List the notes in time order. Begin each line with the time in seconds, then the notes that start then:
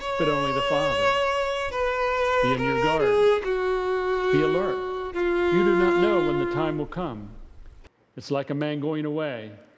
0.00 C#5
1.71 B4
2.58 A#4
2.99 G#4
3.44 F#4
5.13 F4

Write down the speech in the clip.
but only the Father. Be on your guard, be alert. You do not know when the time will come. It's like a man going away.